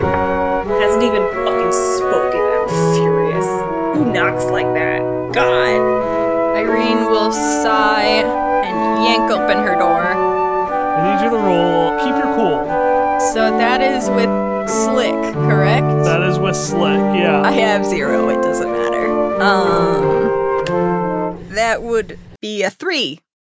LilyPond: <<
  \new Staff \with { instrumentName = "flute" } { \time 4/4 \tempo 4 = 90 fis''4 e''2 dis''4 | cis''2 b'2 | dis''4 e''4 cis''4 fis''4~ | fis''8 g''8 a''4 fis''8 g''8 a''4 |
g''4 fis''2 g''4 | fis''4 e''2 d''4~ | d''4 ais'2 c''4 | d''2 c''2 | }
  \new Staff \with { instrumentName = "saxophone" } { \time 4/4 ais'4 b'4 cis''4. b'8~ | b'4 ais'4 fis'2 | b'2 a'2 | b'4 cis''4 d''2~ |
d''4 a'2 b'4 | fis'4 b'4 a'8 e'8 fis'4~ | fis'4 g'2 f'4~ | f'4 ais'2 a'4 | }
  \new Staff \with { instrumentName = "horn" } { \time 4/4 cis'4 gis'4 fis'4. gis'16 a'16 | gis'4 fis'8 e'8 dis'2 | fis'4 e'2 d'4~ | d'4 e'4 d'8 e'8 fis'4 |
d'1~ | d'2 cis'4 a4~ | a4 d'2 c'4 | ais8 d'8 g'2 f'8 dis'8 | }
  \new Staff \with { instrumentName = "double bass" } { \time 4/4 fis4 gis4 ais4 b4 | e4 fis4 b,2 | b8 a8 gis4 a4 d'8 cis'8 | b4 a4 b4 fis4 |
b8 cis'8 d'4 cis'4 b4 | a4 g4 a4 d4~ | d4 g2 a4 | ais8 a8 g8 f8 dis4 f4 | }
>>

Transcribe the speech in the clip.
hasn't even fucking spoken. I'm furious. Who knocks like that? God. Irene will sigh and yank open her door. I need you to roll, keep your cool. So that is with Slick, correct? That is with Slick, yeah. I have zero. It doesn't matter. Um, that would be a three.